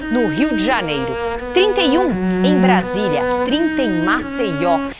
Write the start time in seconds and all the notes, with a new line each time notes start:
0.00 D#4
0.73 A#3
1.39 B3
2.11 F#3
2.81 B3
3.49 D#4
4.21 C#4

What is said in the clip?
no Rio de Janeiro, 31 em Brasília, 30 em Maceió,